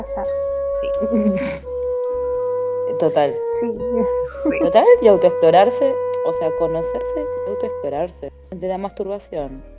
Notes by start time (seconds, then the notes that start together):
0.00 C#5
1.63 B4
3.23 A#4
3.76 B4
4.31 C#5
4.84 B4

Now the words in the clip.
hacer. Sí, Total. Sí. Total y autoexplorarse, o sea, conocerse y autoexplorarse. De la masturbación,